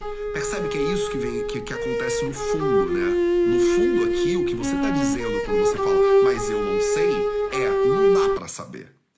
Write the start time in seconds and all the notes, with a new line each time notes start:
0.01 G#4
1.73 A#4
2.35 G#4
2.59 G4
2.87 F4
4.60 C#4
5.19 A#4
5.46 G#4
5.77 G4
6.35 G#4
7.52 G4